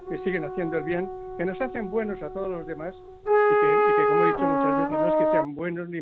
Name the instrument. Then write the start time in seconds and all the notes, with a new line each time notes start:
trombone
0.00 F#4
3.26 G#4
4.37 C#4
4.90 D#4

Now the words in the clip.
siguen haciendo el bien, que nos hacen buenos a todos los demás y que, y que, como he dicho muchas veces, no es que sean buenos ni